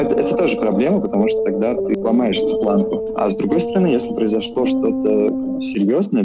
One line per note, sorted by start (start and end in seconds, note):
0.00 1.15 A#3
1.15 1.73 A3
1.73 2.30 G3
2.33 3.47 A3
3.47 4.61 A#3
4.61 5.75 C4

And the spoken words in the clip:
это, это тоже проблема, потому что тогда ты ломаешь эту планку. А с другой стороны, если произошло что-то серьезное,